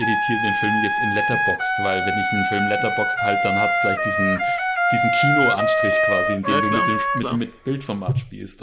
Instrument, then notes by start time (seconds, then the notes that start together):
trumpet
0.00 G#5
1.59 F#5
3.17 F5
3.97 D#5
4.38 F5
4.58 F#5
4.76 F5
5.58 D#5
6.43 C#5